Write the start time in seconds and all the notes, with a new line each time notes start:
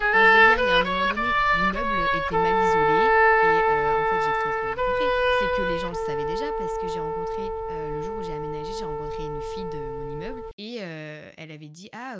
0.00 A4
0.57 B4
0.84 C#5
1.15 D5
1.74 C#5
2.32 A4
4.76 B4
5.91 A4